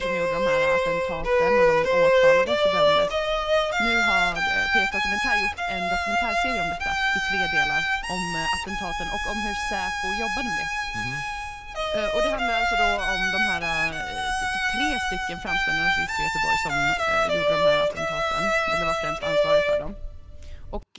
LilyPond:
\new Staff \with { instrumentName = "violin" } { \time 4/4 \tempo 4 = 97 c''2 b'4 c''4 | d''4 dis''4 f''4 g''4 | gis''4 f''2 g''4~ | g''4 ais''4 gis''2~ |
gis''2. dis''4 | f''4 fis''4 gis''8 fis''4.~ | fis''4 g''4 a''4 f''8 e''8 | d''4 e''2 d''4 | }